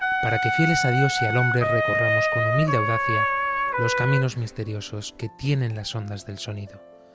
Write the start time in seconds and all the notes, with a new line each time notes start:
0.00 F#5
1.60 D#5
2.67 C#5
3.72 B4